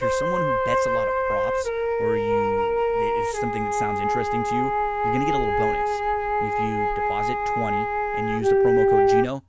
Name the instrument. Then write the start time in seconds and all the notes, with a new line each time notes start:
flute
0.00 C5
1.64 A#4
3.33 G#4
8.40 G4